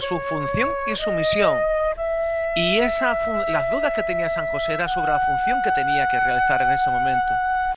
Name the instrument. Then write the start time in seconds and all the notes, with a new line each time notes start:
flute
0.00 C#5
0.98 D#5
1.96 E5
4.83 F#5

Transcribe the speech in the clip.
su función y su misión. Y esa las dudas que tenía San José eran sobre la función que tenía que realizar en ese momento.